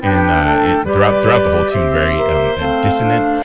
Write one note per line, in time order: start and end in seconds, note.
0.00 0.43 B3
0.00 0.84 D4
0.00 0.45 G4
0.00 0.86 G5
0.43 0.84 A3
0.43 0.85 A4
0.84 1.69 G3
0.84 2.55 G4
0.84 1.71 B4
0.84 1.71 D5
1.71 2.16 C4
1.71 3.42 C5
1.71 2.56 E5
2.16 2.58 A#3
2.57 3.42 A3
2.57 3.00 C4
2.57 3.42 F5
3.00 3.42 D4